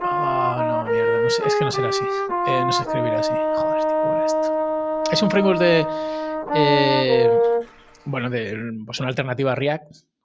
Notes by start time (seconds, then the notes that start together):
0.00 F4
0.56 D#4
0.86 A#4
1.41 G#4
1.73 G4
2.29 F4
2.86 D#4
6.48 D4
7.06 A#3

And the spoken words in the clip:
Ah, no, mierda, no sé, es que no será así. Eh, no se escribirá así. Joder, tío, ¿cómo era esto? Es un framework de. eh, bueno, de pues una alternativa a React.